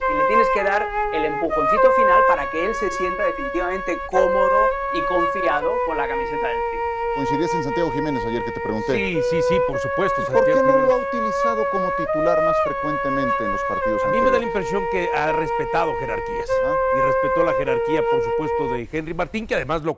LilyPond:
\new Staff \with { instrumentName = "flute" } { \time 4/4 \tempo 4 = 102 c''4 gis'4. dis''8 c''4 | cis''2. c''4 | cis''4. b'8 ais'2~ | ais'2.~ ais'8 b'8~ |
b'8 cis''4 c''4 cis''4.~ | cis''8 dis''4 cis''2 c''8~ | c''8 ais'2.~ ais'8 | c''2 ais'2 | }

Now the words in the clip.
y le tienes que dar el empujoncito final para que él se sienta definitivamente cómodo y confiado con la camiseta del Tri. Coincidiste en Santiago Jiménez ayer que te pregunté. Sí, sí, sí, por supuesto. ¿Por qué no lo ha utilizado como titular más frecuentemente en los partidos A mí me da la impresión que ha respetado jerarquías. Y respetó la jerarquía, por supuesto, de Henry Martín, que además lo